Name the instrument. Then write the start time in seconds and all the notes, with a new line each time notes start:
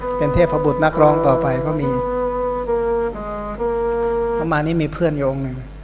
bassoon
0.00 B3
0.91 E3
1.80 B3
2.65 A#3
3.13 G#3
3.57 A#3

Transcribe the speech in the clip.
เป็นเทพบุตรนักร้องต่อไปก็มีประมาณนี้มีเพื่อนโยงหนึ่ง